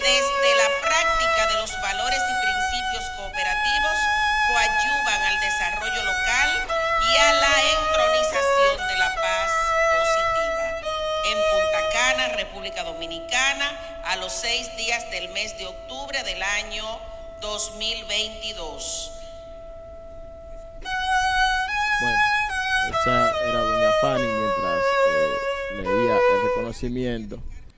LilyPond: \new Staff \with { instrumentName = "violin" } { \time 4/4 \tempo 4 = 72 cis''4 e''4 fis''2 | gis''2. fis''4 | e''4 dis''4 cis''8 fis''8 e''4~ | e''4 dis''2 e''4~ |
e''1~ | e''1~ | e''4 fis''4 gis''4 fis''8 e''8 | dis''4 cis''2 b'4 | }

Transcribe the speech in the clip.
desde la práctica de los valores y principios cooperativos coadyuvan al desarrollo local y a la entronización de la paz positiva. En Punta Cana, República Dominicana, a los seis días del mes de octubre del año 2022. Bueno, esa era doña Fanny mientras eh, leía el reconocimiento